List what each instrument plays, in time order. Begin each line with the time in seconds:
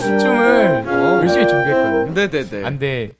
0.00 double bass G3, horn D4 A#4, clarinet G5
0.41 double bass C4, horn E4 C5
0.84 double bass C#4, horn F4 G#4, clarinet F5
1.25 double bass A#3, horn D5, clarinet G5
1.67 double bass C4, horn E4 C5
1.90 horn A#4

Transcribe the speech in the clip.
춤을 어. 열심히 준비했거든요. 네네네. 안 돼.